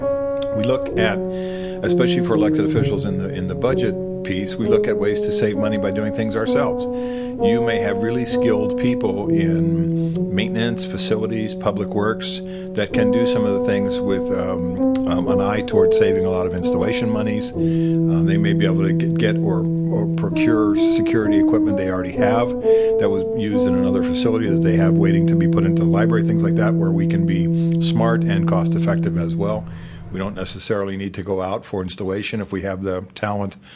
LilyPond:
\new Staff \with { instrumentName = "tuba" } { \time 4/4 \tempo 4 = 65 cis'4 fis4 f8 dis8 cis4 | fis4 gis4 cis'4 b4 | ais4 b4 e4 fis4~ | fis2 b2 |
c'8 b8 a4 b4 e4~ | e2 dis'8 e'8 dis'8 cis'8 | b8 a4 b4 e4.~ | e1 | }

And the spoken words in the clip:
We look at especially for elected officials in the in the budget piece, we look at ways to save money by doing things ourselves you may have really skilled people in maintenance, facilities, public works that can do some of the things with um, um, an eye toward saving a lot of installation monies. Uh, they may be able to get, get, or, or procure security equipment they already have that was used in another facility that they have waiting to be put into the library, things like that, where we can be smart and cost effective as well. We don't necessarily need to go out for installation if we have the talent